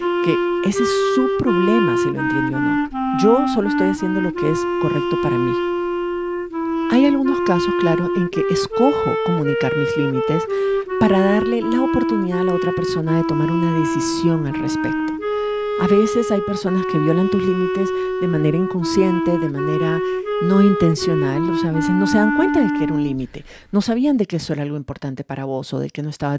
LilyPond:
\new Staff \with { instrumentName = "clarinet" } { \time 4/4 \tempo 4 = 83 f'4 g'4 f'4 dis'8 d'8 | c'4 d'8 dis'8 f'2~ | f'4 e'4 f'4. g'8 | a'4 ais'4 a'8 g'8 fis'4 |
e'4 fis'4 e'2 | dis'4 gis'2 fis'4~ | fis'2 e'4 fis'4 | gis'4 fis'8 e'8 d'2 | }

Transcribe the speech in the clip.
que ese es su problema si lo entiende o no. Yo solo estoy haciendo lo que es correcto para mí. Hay algunos casos, claro, en que escojo comunicar mis límites para darle la oportunidad a la otra persona de tomar una decisión al respecto. A veces hay personas que violan tus límites de manera inconsciente, de manera no intencional, o sea, a veces no se dan cuenta de que era un límite, no sabían de que eso era algo importante para vos o de que no estabas